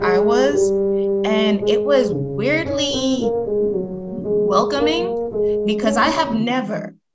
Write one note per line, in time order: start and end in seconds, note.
0.00 0.52 G#3
0.52 1.59 G3
1.60 2.11 G#3
2.11 2.64 C#3
2.65 2.91 C#4
2.93 3.19 C4
3.21 3.46 A#3
3.46 3.71 G#3
3.71 4.23 F#3
4.23 4.76 G#3
4.78 5.31 A#3
5.32 5.83 G#3
5.83 6.36 C#4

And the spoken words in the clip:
I was. And it was weirdly welcoming because I have never,